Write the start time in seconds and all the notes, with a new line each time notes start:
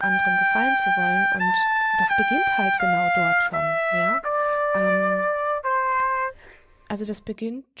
0.00 G5
1.39 A5
2.09 G5
2.79 F5
3.52 E5
4.24 D5
5.63 C5